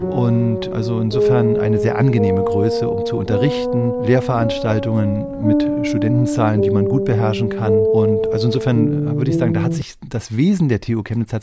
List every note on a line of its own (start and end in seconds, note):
0.00 1.08 F#3
1.11 2.15 G#3
2.15 3.24 A#3
3.27 4.36 B3
4.37 5.42 C#4
5.42 6.52 D4
6.56 7.63 G3
7.63 8.72 A3
8.72 9.25 D3
9.25 9.80 E3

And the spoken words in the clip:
Und also insofern eine sehr angenehme Größe, um zu unterrichten, Lehrveranstaltungen mit Studentenzahlen, die man gut beherrschen kann. Und also insofern würde ich sagen, da hat sich das Wesen der TU Chemnitz hat